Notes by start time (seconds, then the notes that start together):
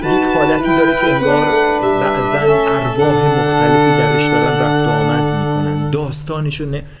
0.00 D#4 F#4 B4 A5
0.58 E4 G5
1.19 B3 D4 F#5
1.50 A3
1.81 G3 E5
2.38 A3 C#4 A4
2.96 D3 D4 F#5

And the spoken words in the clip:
یک حالتی داره که انگار بعضا ارواح مختلفی درش دارن رفت و آمد می‌کنن. داستانشون